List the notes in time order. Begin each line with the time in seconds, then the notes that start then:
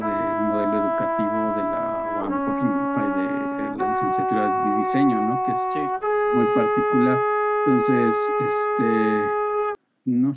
0.00 E4
2.28 C#4
3.78 F#4
6.01 G#4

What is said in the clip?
del modelo educativo de la UAM Coajimalpa y de eh, la licenciatura de diseño, ¿no? Que es Sí. muy particular. Entonces, este, no